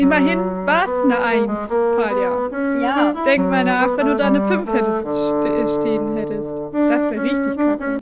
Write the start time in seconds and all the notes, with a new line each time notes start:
0.01 F#3
0.84 B3
1.28 A#3
1.46 G#3
1.68 A#3
2.07 B3
2.50 C#4
2.94 D4
3.14 E4
3.36 F#3
3.77 B3
3.99 A3
4.20 G3
4.66 A3
5.03 D3
6.72 D4
7.14 C#4
7.55 D4
7.79 C#4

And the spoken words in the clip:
Immerhin war es eine Eins, Falia. Ja, Denk mal nach, wenn du da eine 5 hättest ste äh, stehen hättest. Das wäre richtig kacke.